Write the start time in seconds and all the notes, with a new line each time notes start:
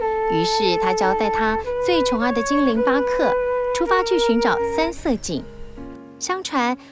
0.00 A4
1.64 B4
2.19 C#5
2.75 B4
3.85 A#4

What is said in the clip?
于是他交代他最宠爱的精灵巴克出发去寻找三色堇。相传，